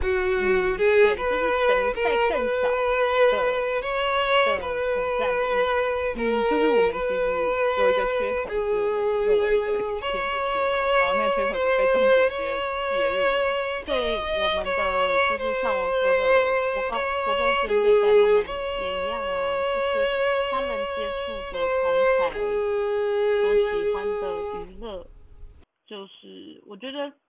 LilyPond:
\new Staff \with { instrumentName = "violin" } { \time 4/4 \tempo 4 = 78 fis'4 gis'8 b'4 ais'8 b'4~ | b'4 cis''4 b'2 | ais'4 b'2 gis'4~ | gis'4 cis''2 c''4 |
cis''2 dis''4 cis''4 | c''2 cis''4 gis'4 | cis''1 | c''4 gis'2. | }